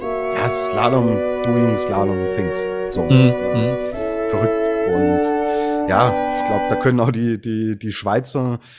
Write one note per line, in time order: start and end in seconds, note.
0.00 0.97 A#3
0.00 3.93 F#4
0.00 0.99 C#5
0.00 0.95 E5
0.95 1.94 B3
0.95 1.95 B4
0.95 1.94 D5
1.94 2.92 F#3
1.94 2.93 A#4
1.94 2.93 C#5
2.93 3.92 B3
2.93 3.94 B4
2.93 3.91 D5
3.91 4.91 C#4
3.91 4.91 E4
3.91 5.88 A4
3.91 4.88 E5
4.88 5.90 D4
4.88 6.86 D4
4.88 5.86 F#5
5.88 6.86 B3
5.88 6.86 B4
5.88 6.86 G5